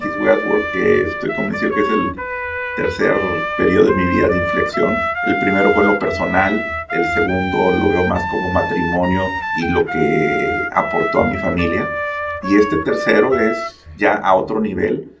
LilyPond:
\new Staff \with { instrumentName = "trumpet" } { \time 4/4 \tempo 4 = 140 d''2. e''8 d''8 | cis''4 b'2 d''4~ | d''4 c''4 d''4 e''4 | f''2 e''2 |
f''4 g''2 a''4~ | a''4 ais''4 a''8 g''8 f''4~ | f''4 e''4 f''8 e''8 d''4~ | d''4 cis''4 d''4 e''4 | }